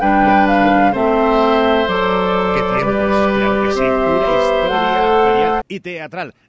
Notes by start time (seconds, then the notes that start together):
0.00 G3 D4 B4 G5
0.47 F5
0.92 A3 C4 C5 E5
1.87 F#3 A4 D5
2.80 G3 G4 B4
3.73 C4 C5 E5
4.24 B3
4.67 A3 A4 F#5